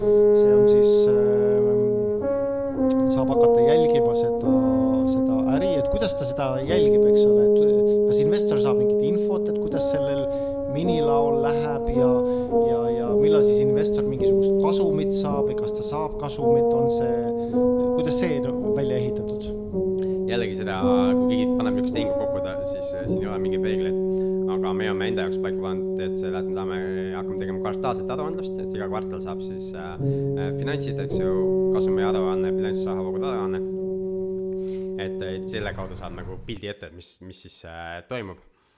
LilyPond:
\new Staff \with { instrumentName = "tuba" } { \time 4/4 \tempo 4 = 54 gis2 cis'8 c'8 ais4 | c'4 cis'4 gis2~ | gis8. cis'4 ais4 b8 ais8 gis16~ | gis8. g4 gis4 ais4 b16~ |
b8. gis4 fis4 b4 cis'16~ | cis'8. fis2.~ fis16~ | fis2. cis4 | fis1 | }